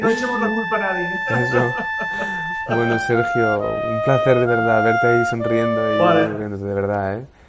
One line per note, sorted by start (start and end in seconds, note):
0.00 2.69 A5
2.69 3.13 G5
3.13 3.58 F5
3.58 4.45 D#5
4.45 5.34 F5
5.38 6.27 D5